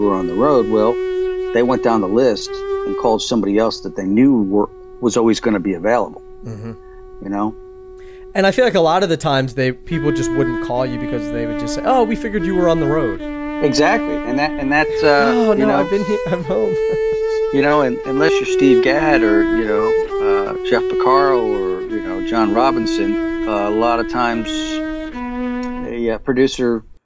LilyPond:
\new Staff \with { instrumentName = "viola" } { \time 4/4 \tempo 4 = 74 fis'2. g'4 | fis'1~ | fis'1~ | fis'16 e'4 d'2 e'8.~ |
e'16 d'2 a'4 b'8.~ | b'16 a'2 g'8 fis'8 e'8.~ | e'16 a'8 g'8 fis'4.~ fis'16 e'4~ | e'2 dis'4 b4 | }